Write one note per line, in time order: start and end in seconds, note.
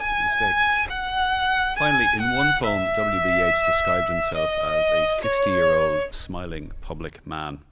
0.00 0.87 G#5
0.89 1.76 F#5
1.76 2.19 G#5
2.19 2.62 F#5
2.63 4.34 E5
4.34 5.21 D#5
5.22 6.09 C#5